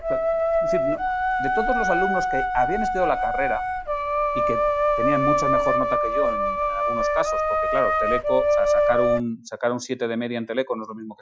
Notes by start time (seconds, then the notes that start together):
0.00 E5
0.96 F#5
3.86 D5
7.23 D#5
8.23 D5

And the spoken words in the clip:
Es decir, de todos los alumnos que habían estudiado la carrera y que tenían mucha mejor nota que yo en, algunos casos, porque claro, Teleco, o sea, sacar un, sacar un 7 de media en Teleco no es lo mismo que